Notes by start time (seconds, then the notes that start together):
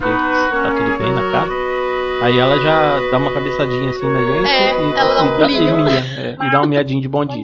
0.00 B3 D#4 F#4 B4
0.50 A#3 C#4 C#5
0.74 G#4
0.98 F#3 F#4 A#4
1.47 B3 B4 D#5
3.99 A#3 C#5
4.48 B4 D#5
4.54 B3
4.98 A#3
5.50 G#3 G#4 E5